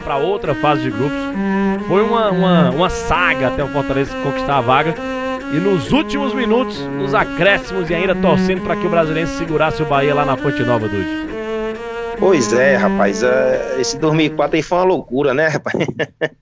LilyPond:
\new Staff \with { instrumentName = "cello" } { \time 4/4 \tempo 4 = 133 ais4 dis'4 cis'4 g4 | gis4 f4 ais4 c'4 | cis'4 c'4 ais4 c'4 | cis'4 gis2 cis4 |
cis'8 c'8 ais8 gis8 fis4 gis4 | cis'4 ais4 c'4 d'4 | dis'4 a4 ais4 gis4 | g4 a4 ais4 dis4 | }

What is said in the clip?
para outra fase de grupos. Foi uma, uma, uma saga até o Fortaleza conquistar a vaga. E nos últimos minutos, nos acréscimos e ainda torcendo para que o brasileiro segurasse o Bahia lá na Fonte Nova, Dude. Pois é, rapaz. Uh, esse 2004 aí foi uma loucura, né, rapaz?